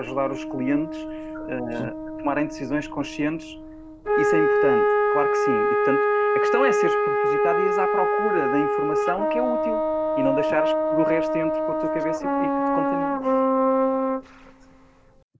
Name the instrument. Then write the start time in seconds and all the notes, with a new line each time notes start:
trombone
0.00 D#4
4.05 G#4
9.17 D#4
12.20 C#4
13.20 C4